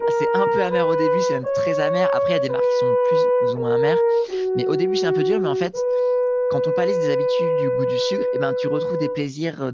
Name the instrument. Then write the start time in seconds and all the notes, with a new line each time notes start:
horn
0.00 A#4
0.69 B4
1.43 C#5
2.48 B4
3.56 A#4
4.29 F#4
5.73 B4